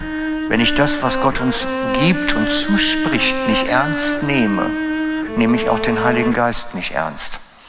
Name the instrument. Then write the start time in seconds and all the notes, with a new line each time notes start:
cello
0.00 D#4
0.55 D4
1.02 C4
1.33 A#3
1.59 C4
2.11 D4
2.63 D#4
3.15 C4
3.68 D4
4.20 D#4
5.27 A3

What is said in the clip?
Wenn ich das, was Gott uns gibt und zuspricht, nicht ernst nehme, nehme ich auch den Heiligen Geist nicht ernst.